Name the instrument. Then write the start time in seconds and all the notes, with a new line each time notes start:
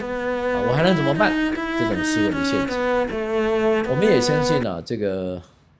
cello
0.00 B3
0.80 E4
1.15 D#4
1.55 E4
1.94 D#4
2.32 C#4
2.68 B3
3.10 A3
3.84 B3